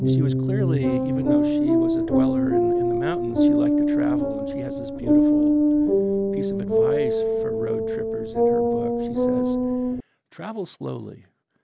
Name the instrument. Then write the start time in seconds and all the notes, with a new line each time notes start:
tuba
0.00 C3
0.82 C4
1.25 D4
1.66 E4
2.10 C4
2.50 F4
3.35 D4
4.18 C#4
5.05 D4
5.86 G3
6.69 A3
8.34 A#3
9.14 B3